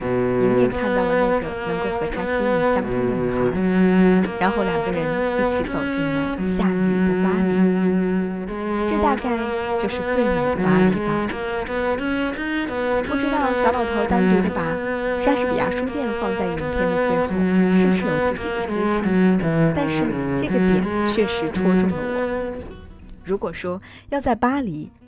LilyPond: \new Staff \with { instrumentName = "cello" } { \time 4/4 \tempo 4 = 85 b,4 b4 ais4 b4 | b,4 fis4 ais4 b4 | cis'4 fis2. | gis4 ais4 b4 fis8 gis8 |
ais8 b8 cis'8 dis'8 b8 cis'8 b8 ais8 | fis8 b2 ais4 b8~ | b8 fis4 b8 ais8 gis8 fis8 e8 | dis8 cis8 fis8 gis8 ais8 fis8 b4 | }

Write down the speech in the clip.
迎面看到了那个能够和他心意相通的女孩，然后两个人一起走进了下雨的巴黎。这大概就是最美的巴黎吧。不知道小老头单独的把莎士比亚书店放在影片的最后，是不是有自己的私心？但是这个点确实戳中了我。如果说要在巴黎